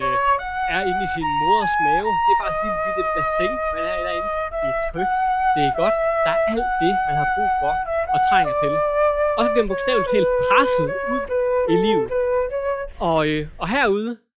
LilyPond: \new Staff \with { instrumentName = "flute" } { \time 4/4 \tempo 4 = 149 cis''4 fis''2 ais''4 | gis''4 ais''4 dis''2~ | dis''2.~ dis''16 e''8.~ | e''16 fis''2 e''4.~ e''16~ |
e''16 fis''2.~ fis''16 e''8 | fis''4 d''2. | cis''4 b'2 cis''4 | b'4 a'4 b'4 cis''4 | }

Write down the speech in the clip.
øh, er inde i sin moders mave. Det er faktisk et lille bitte bassin, man er i derinde. Det er trygt, det er godt. Der er alt det, man har brug for og trænger til. Og så bliver man bogstaveligt talt presset ud i livet. Og, øh, og herude,